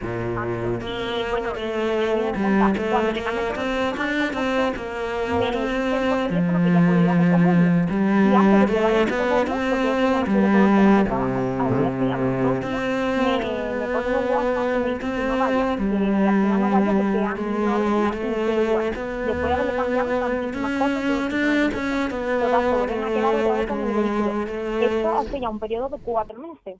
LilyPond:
\new Staff \with { instrumentName = "cello" } { \time 4/4 \tempo 4 = 76 ais,4 ais4 a4 g8 a8 | ais8 c'8 d'8 c'8 ais4 c'4 | f2 g4 a8 b8 | c'4 g4 c2 |
c'4 b2 c'4 | g2 gis4 a4 | b2 cis'4 d'8 cis'8 | b4 a4 gis4 a4 | }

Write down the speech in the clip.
Exacto. Y bueno, le termino de contar. Cuando le cambien todo el sistema de combustión, me dicen por teléfono que ya puedo ir a recogerlo. Y antes de que vaya a recogerlo, porque ese día no pude por temas de trabajo, al Ah. día sí, a los dos días me, me ponen un WhatsApp y me dicen que no vaya, que al final no vaya porque han ido a verlo y sigue igual. Después de haberle cambiado tantísimas cosas y todo el sistema de combustión. Total, se vuelven a quedar otra vez con el vehículo. Esto hace ya un periodo de cuatro meses.